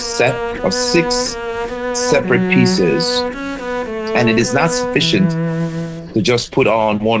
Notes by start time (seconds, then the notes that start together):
0.00 A#3
0.57 B3
1.27 A#3
1.68 B3
2.23 F#3
2.77 B3
3.33 C#4
3.59 B3
3.86 A3
4.42 B3
4.97 E3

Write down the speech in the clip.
set of six separate pieces, and it is not sufficient to just put on one